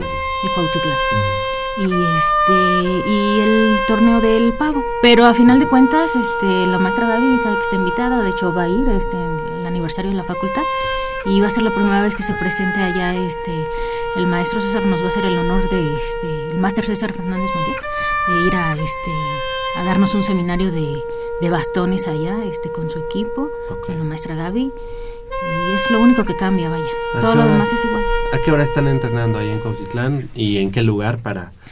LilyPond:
\new Staff \with { instrumentName = "oboe" } { \time 4/4 \tempo 4 = 64 c''2 d''4 c''4~ | c''4 ais'2.~ | ais'2. c''4 | ais'4 gis'4 ais'2~ |
ais'2~ ais'8 c''8 d''4 | c''2 ais'2~ | ais'2. c''4 | ais'1 | }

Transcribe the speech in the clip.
de Cuautitlán. Y este y el torneo del pavo. Pero a final de cuentas este la maestra Gaby sabe que está invitada de hecho va a ir este en el aniversario de la facultad. Y va a ser la primera vez que se presente allá este el maestro César nos va a hacer el honor de este el máster César Fernández Montiel de ir a este a darnos un seminario de, de bastones allá este con su equipo con la maestra Gaby y es lo único que cambia vaya ¿A todo lo demás es igual ¿A qué hora están entrenando ahí en Cuautitlán y en qué lugar para,